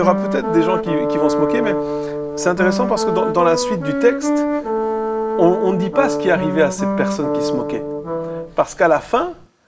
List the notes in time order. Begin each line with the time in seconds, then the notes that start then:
0.00 G3
0.40 A3
0.84 D3
2.56 G3
2.93 A3
3.34 B3
3.80 C#4
4.20 D4
4.63 A3
5.91 D3
6.33 F#3
6.77 G3
7.18 D3
8.03 E3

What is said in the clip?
aura peut-être des gens qui, vont se moquer, mais c'est intéressant parce que dans, la suite du texte, on ne dit pas ce qui est arrivé à ces personnes qui se moquaient. Parce qu'à la fin,